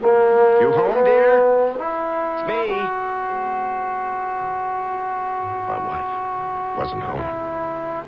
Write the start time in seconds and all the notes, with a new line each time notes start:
0.01 A#3
0.91 B3
1.78 E4
2.69 F#4
7.17 E4